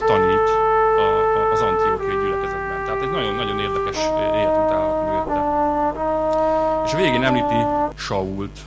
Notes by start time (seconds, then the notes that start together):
0.00 A4
1.98 G4
3.94 D#4
5.28 D4
5.94 D#4
7.25 D4